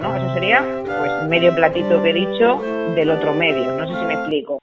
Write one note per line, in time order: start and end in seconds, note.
0.00 0.42 C3
0.00 0.85 C4
0.00 1.60 G4
0.00 0.85 E5
0.42 0.85 C4
0.85 1.29 B3
0.85 1.28 D4
0.85 1.29 F5
1.29 1.72 C4
1.29 1.72 E5
1.61 2.15 C5
1.72 2.58 G3
1.72 2.15 D4
1.72 2.58 D5
2.16 2.37 G4
2.16 2.55 B4
2.40 2.61 F4
2.55 3.01 A3
2.55 2.98 A4
2.55 3.02 C5
2.62 3.02 E4
2.99 3.46 B3
2.99 3.45 D4
2.99 3.85 G4
2.99 3.45 D5
3.45 4.31 C4
3.45 3.88 C4
3.45 3.88 E5
3.88 4.31 A3
3.88 4.31 A4
3.88 4.31 F5